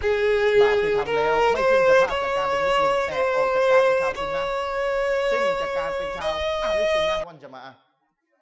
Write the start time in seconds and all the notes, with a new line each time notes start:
0.01 G#4
1.05 A#4
1.55 C5
2.08 C#5
3.10 C5
4.15 C#5
6.21 D#5